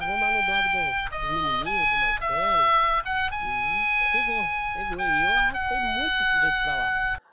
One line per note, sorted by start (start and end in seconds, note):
0.00 1.10 G5
1.11 1.65 D#5
1.65 2.20 G#5
2.20 3.03 E5
3.05 3.31 F#5
3.31 4.96 G#5
4.98 5.53 G5
5.53 7.18 F#5